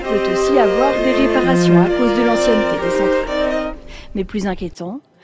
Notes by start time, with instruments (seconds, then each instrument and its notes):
0.00 cello C4, viola G4, violin C5 D#5
0.48 cello A#3
0.96 cello A3, viola F4
1.43 cello F3
1.87 cello A#3, violin A#4 D5
2.31 cello C4
2.77 cello D#4, viola G4, violin C5
3.25 cello C4, viola D#4, violin D5
3.50 violin D#5